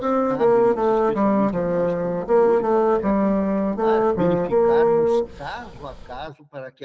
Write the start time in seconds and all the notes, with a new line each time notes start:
0.00 C4
0.38 A#3
0.75 A3
1.14 G3
1.51 F3
2.26 A#3
2.61 A3
3.02 G3
3.76 A3
4.16 F3
4.49 A#3